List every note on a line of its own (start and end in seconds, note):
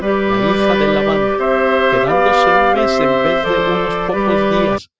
0.00 1.36 G3
0.00 3.42 G4
0.00 1.37 B4
0.00 1.40 D5
1.37 2.05 C4
1.37 2.07 C5
1.37 2.08 E5
2.07 2.73 B3
2.07 2.75 D5
2.07 2.76 F5
2.73 3.41 C4
2.73 4.12 C5
2.73 3.43 E5
3.42 4.12 F3
3.42 4.11 A4
3.42 4.78 D5
4.12 4.78 G3
4.12 4.78 G4
4.12 4.78 B4